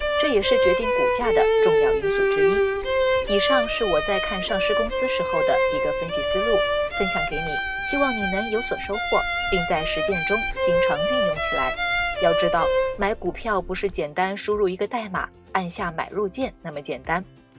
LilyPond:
\new Staff \with { instrumentName = "violin" } { \time 4/4 \tempo 4 = 148 d''4 c''4 b'4 a'4~ | a'4 g'2 c''4 | d''4 dis''2 d''4 | c''2. d''4~ |
d''4 f''4 g''2~ | g''2 f''2 | dis''4 g''4 c''4 d''4 | e''4 f''4 d''4 c''4 | }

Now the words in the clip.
这也是决定股价的重要因素之一。以上是我在看上市公司时候的一个分析思路，分享给你，希望你能有所收获，并在实践中经常运用起来。要知道，买股票不是简单输入一个代码，按下买入键那么简单。